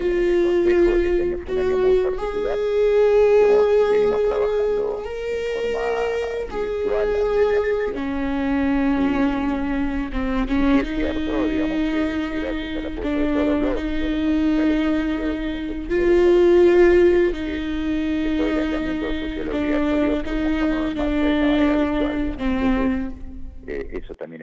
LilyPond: \new Staff \with { instrumentName = "viola" } { \time 4/4 \tempo 4 = 83 f'2 fis'4 gis'4~ | gis'2. ais'4~ | ais'4 gis'2 cis'4~ | cis'2 c'8 cis'8 dis'4~ |
dis'2 d'4 dis'4~ | dis'2 f'2 | dis'2. d'4 | dis'4 d'2 c'4 | }